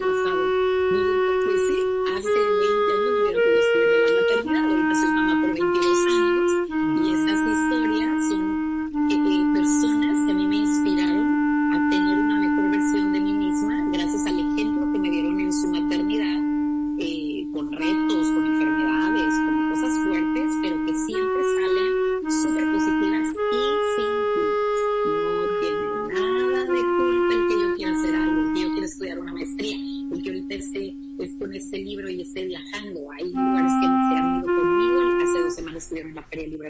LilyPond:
\new Staff \with { instrumentName = "clarinet" } { \time 4/4 \tempo 4 = 54 fis'2 gis'4 ais'4 | dis'4 f'4 dis'2 | d'1~ | d'1 |
dis'2. fis'4 | dis'4 gis'2~ gis'8 fis'8 | f'4 dis'4 cis'2~ | cis'2 c'4 f'4 | }